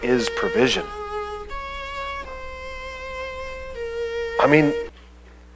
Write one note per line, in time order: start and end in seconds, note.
0.01 0.74 A#4
0.74 1.49 G#4
1.49 2.24 C#5
2.25 3.75 C5
3.75 4.88 A#4